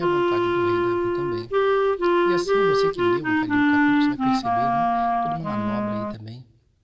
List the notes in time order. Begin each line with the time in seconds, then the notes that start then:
0.00 F4
1.50 G4
1.98 F4
2.44 G4
2.95 F4
3.21 D#4
3.46 D4
4.16 C4
4.42 A#3
5.40 G#3